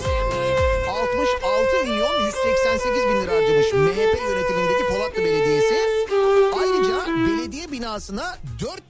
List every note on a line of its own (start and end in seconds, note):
0.00 0.93 C5
0.93 1.40 B4
1.40 1.85 C5
1.85 2.32 D5
2.34 2.78 C5
2.78 3.25 B4
3.28 3.71 A4
3.71 3.94 G4
3.95 4.17 A4
4.17 5.11 B4
5.13 6.07 A4
6.09 6.56 G4
6.56 7.02 F#4
7.05 7.52 E4